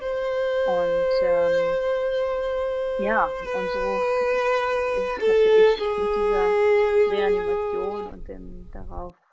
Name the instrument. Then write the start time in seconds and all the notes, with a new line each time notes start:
violin
0.00 C5
3.45 B4
5.20 A4
5.78 G#4